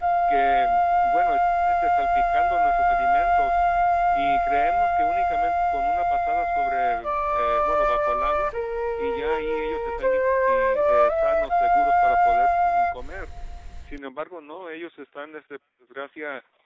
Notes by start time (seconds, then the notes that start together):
0.00 F5
7.03 D5
8.53 A#4
10.01 C5
10.75 D5
11.09 E5
11.48 F5